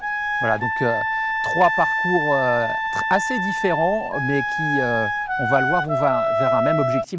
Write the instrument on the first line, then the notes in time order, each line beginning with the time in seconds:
clarinet
0.00 G#5
0.59 A5
4.11 G#5
5.27 F#5
5.87 E5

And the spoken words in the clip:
Voilà, donc euh, trois parcours euh, assez différents, mais qui, euh, on va le voir, vont vers un même objectif,